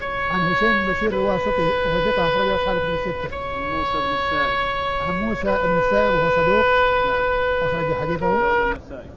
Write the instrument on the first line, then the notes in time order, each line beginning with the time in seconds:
oboe
0.00 C#5
1.11 B4
3.30 C#5
5.45 B4
8.20 A#4